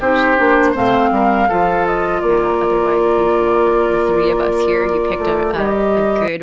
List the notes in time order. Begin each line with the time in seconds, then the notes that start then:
0.00 C4 D#4 G4 C5
0.37 A#3 D4
0.71 A3 C4 C5 F5
1.11 G3 A#4
1.48 F3 F4 A4
1.86 D#5
2.20 A#3 A#4 D5
5.18 A3
5.53 G3 G4 D#5